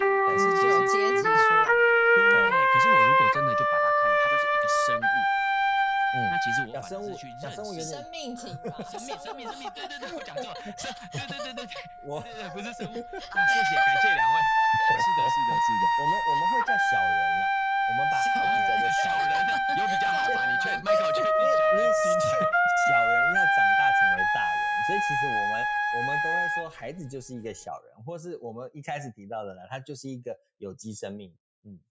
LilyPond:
\new Staff \with { instrumentName = "trumpet" } { \time 4/4 \tempo 4 = 72 g'4. a'8 ais'4 c''4 | d''2 g''2 | f''1~ | f''1 |
g''4 a''4 ais''2 | g''1~ | g''4 dis''2 f''4 | g''4 gis''2. | }